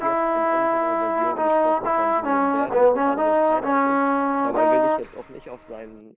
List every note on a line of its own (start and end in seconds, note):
0.00 1.35 E4
1.36 1.81 D#4
1.84 2.23 E4
2.23 2.68 C#4
2.73 2.95 B3
2.95 3.17 C#4
3.17 3.62 D#4
3.63 4.53 C#4
4.56 5.01 D#4